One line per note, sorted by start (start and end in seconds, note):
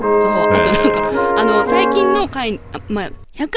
0.00 1.10 G#3
0.00 1.13 D#4
0.00 2.23 G#4
0.00 1.12 C5
1.10 1.65 C#4
1.10 1.67 F4
1.10 1.66 A#4
1.65 2.20 A#3
1.65 2.23 C#4
1.65 1.94 C5
1.96 2.24 C#5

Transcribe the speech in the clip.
そうあとなんか、へーあの最近の回あまあ180回